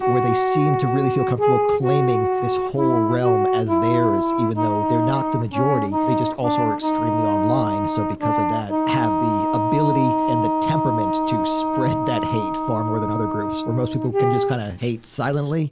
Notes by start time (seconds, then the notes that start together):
0.00 F#4
1.37 G#4
1.79 F#4
2.74 E4
3.19 F#4
3.63 E4
4.52 D#4
5.49 C#4
5.89 D#4
6.39 D4
6.79 D#4
8.17 D4
8.64 D#4
14.10 G4